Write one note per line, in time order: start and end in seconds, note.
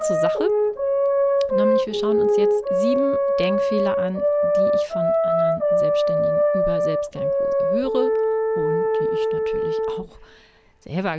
0.00 0.35 D#5
0.35 0.73 G#4
0.76 1.49 C#5
1.49 1.86 C5
1.89 2.62 G#4
2.62 4.12 C#5
4.14 4.89 D5
4.89 5.60 E5
5.60 7.10 D5
7.14 7.84 C#5
7.84 10.09 A4